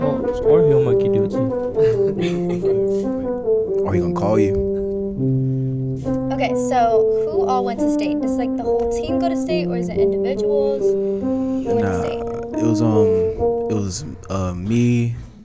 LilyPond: \new Staff \with { instrumentName = "tuba" } { \time 4/4 \tempo 4 = 139 c'8 b8 a4 g4 c'8 b8 | a8 g8 f4 g4 c'8 b8 | a8 g8 f4 g2 | c2 c'4 b4 |
a4 g4 d'4 c'4 | ais4 c'4 f4 g4 | gis4 g4 c'4 ais4~ | ais4 dis'4 a4 ais4 | }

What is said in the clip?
Or, or he'll make you do it too. In front of- wait. Or he gonna call you. Okay, so who all went to state? Does like the whole team go to state, or is it individuals? Who went to Nah, it was um, it was uh me,